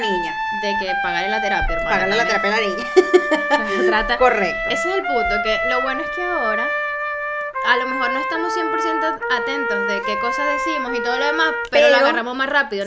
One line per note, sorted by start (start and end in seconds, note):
0.00 0.83 A5
0.86 1.67 G5
1.67 2.51 E5
2.54 4.19 D5
4.19 5.02 E5
5.03 5.44 F5
5.44 5.86 E5
5.86 7.52 D5
7.54 8.34 C5
8.34 9.17 A4
9.20 10.03 A#4
10.03 10.86 C5
10.87 11.70 A#4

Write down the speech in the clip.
niña, de que pagarle la terapia, hermano. pagarle la terapia a la niña. O sea, trata- Correcto. Ese es el punto, que lo bueno es que ahora a lo mejor no estamos 100% atentos de qué cosas decimos y todo lo demás, pero, lo Pero agarramos más rápido.